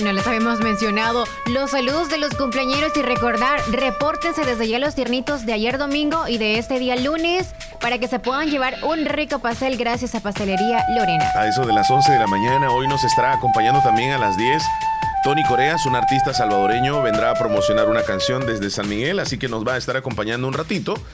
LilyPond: \new Staff \with { instrumentName = "flute" } { \time 4/4 \tempo 4 = 103 d''2 cis''2 | d''1 | e''1~ | e''1~ |
e''2 fis''2 | g''4 ais''4 a''4 g''4 | a''2 g''4 a''8 g''8 | fis''4 e''4 d''4 cis''4 | }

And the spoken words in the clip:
No les habíamos mencionado los saludos de los cumpleaños y recordar, repórtense desde ya los tiernitos de ayer domingo y de este día lunes para que se puedan llevar un rico pastel gracias a Pastelería Lorena. A eso de las 11 de la mañana, hoy nos estará acompañando también a las 10 Tony Coreas, un artista salvadoreño, vendrá a promocionar una canción desde San Miguel, así que nos va a estar acompañando un ratito.